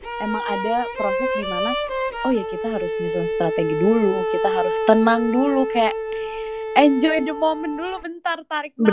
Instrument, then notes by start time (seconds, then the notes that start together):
violin
0.03 A#4
0.95 C5
1.42 D5
1.88 C5
2.11 A#4
2.35 A4